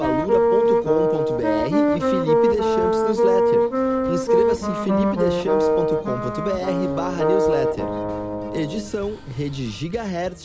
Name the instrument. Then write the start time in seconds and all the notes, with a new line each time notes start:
bassoon
0.00 D#4
0.27 A#3
0.83 D#3
1.41 D#4
1.70 D4
1.99 C4
2.25 A#3
2.57 A3
3.15 A#3
3.70 C4
4.26 A#3
4.61 G#3
4.87 G3
5.15 F3
5.44 D#3
6.04 G#3
6.59 C#3
7.17 D#3
7.76 G#2